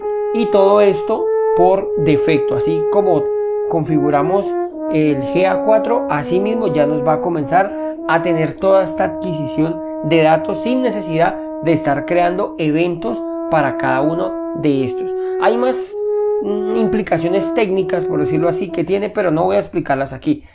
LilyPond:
\new Staff \with { instrumentName = "horn" } { \time 4/4 \tempo 4 = 102 gis'2 a'4 gis'4~ | gis'2~ gis'8 f'8 fis'8 f'8 | dis'8 cis'2 b4.~ | b8 cis'8 dis'8 e'4 dis'4.~ |
dis'1~ | dis'2 e'2~ | e'4 fis'2 gis'4 | fis'4 e'4 fis'4.~ fis'16 e'16 | }